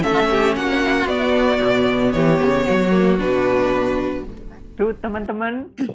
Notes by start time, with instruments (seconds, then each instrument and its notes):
0.00 cello A3, viola C#4, violin A4 E5
0.30 violin G4
0.56 cello A#3, violin F#4 F#5
1.06 cello B3, viola B3, violin D5
1.61 cello B2
2.12 cello E3, violin G4 C#5
2.40 cello C#3
2.66 cello F#3, violin F#4
2.91 viola A#3
3.18 cello B2, viola D4, violin B4